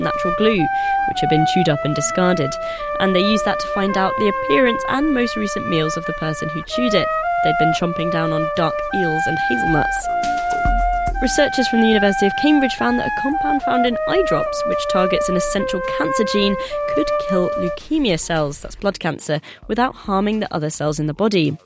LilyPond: \new Staff \with { instrumentName = "flute" } { \time 4/4 \tempo 4 = 108 d''4 g''4 fis''4 e''4~ | e''4 d''2 c''4~ | c''4 d''2. | dis''4 f''4 d''2 |
g''2 f''2 | g''2. gis''4 | g''8 f''8 dis''4 d''2 | c''2 d''2 | }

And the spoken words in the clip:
natural glue, which had been chewed up and discarded. And they used that to find out the appearance and most recent meals of the person who chewed it. They'd been chomping down on dark eels and hazelnuts. Researchers from the University of Cambridge found that a compound found in eye drops, which targets an essential cancer gene, could kill leukemia cells, that's blood cancer, without harming the other cells in the body.